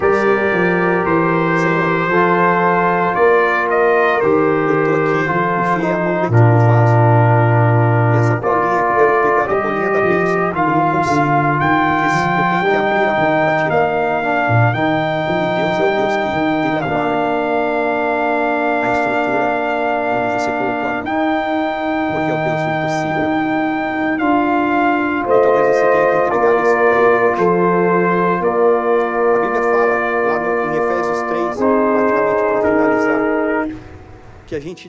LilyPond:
<<
  \new Staff \with { instrumentName = "trumpet" } { \time 4/4 \tempo 4 = 57 d''4 c''2 d''8 dis''8 | c''2 ais'2 | d''4 dis''4 f''4 g''4~ | g''4 f''4 g''2 |
f''1 | g''2. f''4 | dis''4 d''4 c''4 d''4~ | d''2 c''4 ais'4 | }
  \new Staff \with { instrumentName = "horn" } { \time 4/4 ais'2 a'4 ais'4~ | ais'4 a'4 f'2 | ais'1~ | ais'1~ |
ais'1~ | ais'1 | c''4 ais'4 a'4 ais'4~ | ais'2 gis'2 | }
  \new Staff \with { instrumentName = "trombone" } { \time 4/4 g'2 f'2 | g'4 f'8 dis'8 d'2 | f'4 g'4 f'2 | dis'4. d'8 dis'2 |
d'1 | dis'2. f'4~ | f'1~ | f'2 dis'2 | }
  \new Staff \with { instrumentName = "tuba" } { \time 4/4 g8 f8 e4 f4 ais4 | dis4 f4 ais,2 | ais8 a8 g8 f8 dis8 d8 dis8 f8 | g8 dis8 ais8. ais,16 dis8 f8 g8 dis8 |
ais1 | dis'4 dis4 dis'4 d'4 | a4 ais4 f4 ais4~ | ais2 c'8 cis'8 dis'4 | }
>>